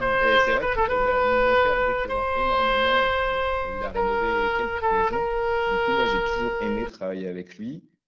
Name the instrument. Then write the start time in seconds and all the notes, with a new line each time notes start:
oboe
0.00 C5
0.61 B4
0.76 A4
0.88 B4
2.08 C5
3.94 A#4
4.81 A4
5.11 A#4